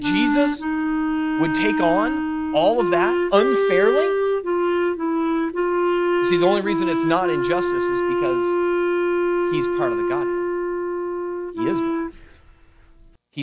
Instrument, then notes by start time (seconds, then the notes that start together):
clarinet
0.00 D4
0.59 D#4
2.75 F4
3.33 G4
4.43 F4
4.96 E4
5.53 F4
6.62 E4
7.19 F4
11.54 E4